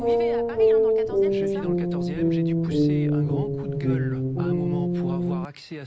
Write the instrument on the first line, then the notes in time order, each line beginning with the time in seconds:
tuba
0.00 A#3
0.54 A3
1.11 G3
1.63 F3
2.14 E3
2.70 D3
3.29 C#3
3.82 C3
4.35 F3